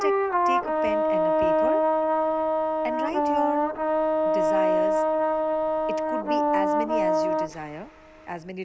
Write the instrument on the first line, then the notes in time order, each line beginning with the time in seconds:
trombone
0.00 G4
0.31 F4
0.63 D#4
3.12 D4
3.75 D#4
6.25 D4
6.87 D#4